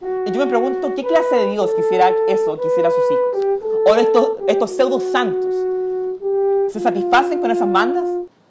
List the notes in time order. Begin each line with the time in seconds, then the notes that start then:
0.01 F#4
1.02 B4
1.58 A4
2.57 B4
3.33 G4
3.61 A4
4.39 G4
4.65 F#4
6.20 G4
6.75 F4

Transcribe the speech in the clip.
Y yo me pregunto, ¿qué clase de Dios quisiera eso, quisiera sus hijos? O estos, estos pseudo santos, ¿se satisfacen con esas mandas?